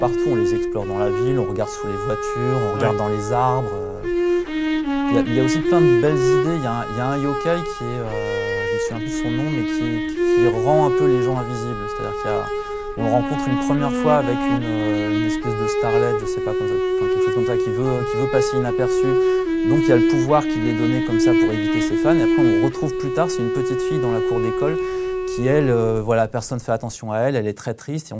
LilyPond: \new Staff \with { instrumentName = "viola" } { \time 4/4 \tempo 4 = 74 f'4 fis'4 gis'2~ | gis'4 f'8 dis'8 cis'8 dis'8 f'8 fis'8 | gis'2 ais'4 dis'4~ | dis'8 f'8 fis'4 gis'2 |
cis'4 b8 cis'8 dis'4 gis'4 | fis'2 gis'4 fis'4 | e'4 dis'4 e'8 dis'8 e'4 | fis'1 | }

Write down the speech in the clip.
partout, on les explore dans la ville, on regarde sous les voitures, on regarde Ouais. dans les arbres. euh. Puis mais il y a aussi plein de belles idées. Il y a un, il y a un yokai qui est, euh, je me souviens plus de son nom, mais qui, qui rend un peu les gens invisibles. C'est-à-dire qu'il y a, on le rencontre une première fois avec une, euh, une espèce de starlet, je sais pas comme ça, enfin quelque chose comme ça, qui veut, qui veut passer inaperçu. Donc il y a le pouvoir qui lui est donné comme ça pour éviter ses fans. Et après, on retrouve plus tard, c'est une petite fille dans la cour d'école qui, elle, euh, voilà, personne fait attention à elle, elle est très triste et on